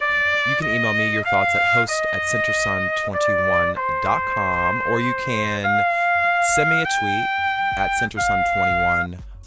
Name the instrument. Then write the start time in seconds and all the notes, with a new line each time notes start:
trumpet
0.00 D5
0.61 D#5
1.24 F5
1.88 D#5
3.13 D5
3.76 C5
5.62 F5
6.84 G5
8.16 F5